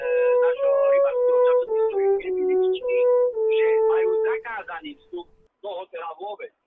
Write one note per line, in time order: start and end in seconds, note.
0.00 0.55 B4
0.55 1.10 C#5
1.10 1.66 B4
1.67 1.92 A4
1.92 2.20 G4
2.24 2.79 F#4
2.81 3.33 B4
3.33 4.44 A4